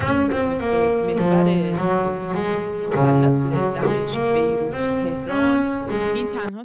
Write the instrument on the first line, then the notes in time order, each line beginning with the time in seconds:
double bass
0.00 C#4
0.31 C4
0.60 A#3
1.18 F3
1.77 F#3
2.34 G#3
2.95 C#3
3.53 F#3
3.85 G#3
4.13 A#3
4.72 C4
5.28 C#4
5.90 G#3